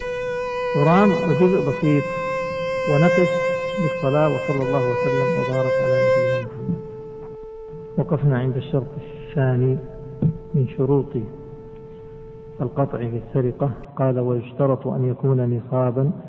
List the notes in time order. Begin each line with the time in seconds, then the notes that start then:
0.00 B4
1.83 C5
4.61 B4
5.52 C5
6.44 A4